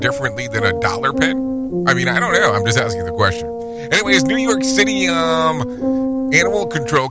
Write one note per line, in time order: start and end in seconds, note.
0.00 0.58 C#4
0.58 1.13 A#3
1.13 1.70 C4
1.70 2.28 F3
2.28 4.03 A#3
4.05 5.20 C4
5.20 5.78 B3
5.80 6.38 C4
6.39 6.97 A#3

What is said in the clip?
differently than a dollar pen? I mean, I don't know. I'm just asking the question. Anyways, New York City um, Animal Control